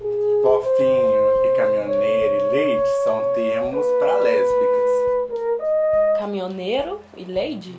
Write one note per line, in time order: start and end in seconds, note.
0.00 0.62 G#4
0.62 1.85 C5
1.85 3.73 C#5
3.73 5.29 B4
5.29 5.59 A#4
5.59 6.22 D#5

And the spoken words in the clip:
bofinho e caminhoneira e leite são termos para lésbicas. Caminhoneiro e lady?